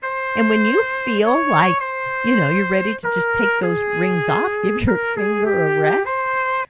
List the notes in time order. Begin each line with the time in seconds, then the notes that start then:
0.02 C5
1.24 C#5
1.80 C5
3.03 A#4
3.62 G#4
4.87 A#4
5.16 G#4
5.45 G4
6.05 C5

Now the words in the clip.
And when you feel like, you know, you're ready to just take those rings off, give your finger a rest,